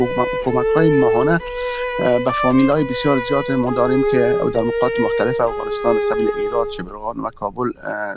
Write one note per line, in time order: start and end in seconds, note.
0.00 0.45 B4
0.48 1.38 A4
1.39 2.28 B4
2.28 2.51 D5
2.52 2.74 C5
2.75 3.66 B4
3.66 4.54 G#4
4.54 5.45 A#4
5.47 6.83 G#4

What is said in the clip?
کمک های ماهانه به فامیل های بسیار بسیار زیاد ما داریم که در نقاط مختلف افغانستان از قبیل ایراد شبرغان و کابل